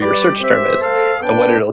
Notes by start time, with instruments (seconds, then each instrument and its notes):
0.00 tuba G3, trombone G4, horn B4, trumpet D5
0.39 tuba C4, horn C5, trumpet E5
0.62 tuba B3
0.80 tuba A3, trombone A4, trumpet F5
1.20 tuba B3, trombone D4, horn B4, trumpet G5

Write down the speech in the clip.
your search term is. And what it'll